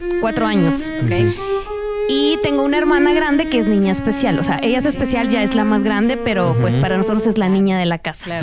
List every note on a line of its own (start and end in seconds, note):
0.00 0.26 F4
0.26 0.52 D#4
0.52 0.79 C#4
0.79 1.06 D#4
1.08 1.35 F4
1.37 1.64 G4
1.65 2.71 G#4
2.71 3.26 F4
3.26 3.81 D#4
3.83 4.93 C#4
4.94 6.02 C4
6.02 6.84 A#3
6.84 7.39 A3